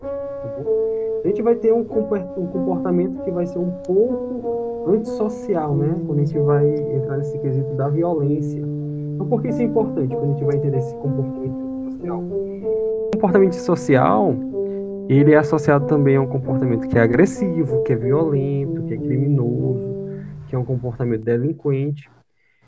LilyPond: \new Staff \with { instrumentName = "tuba" } { \time 4/4 \tempo 4 = 95 cis'4 a4 gis4 cis'4 | c'4 cis'4. b8 ais4 | b4 e4 a2~ | a4 d2 d'8 c'8 |
ais8 a8 ais8 c'4. f8 g8 | a4 b4 c'4 g4 | a4 b4 c'4. b8 | a8 g8 fis8 e8 d4 g4 | }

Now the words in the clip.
Tá bom? A gente vai ter um comportamento que vai ser um pouco antissocial, né? Quando a gente vai entrar nesse quesito da violência. Então, por que isso é importante quando a gente vai entender esse comportamento social? O comportamento social ele é associado também a um comportamento que é agressivo, que é violento, que é criminoso, que é um comportamento delinquente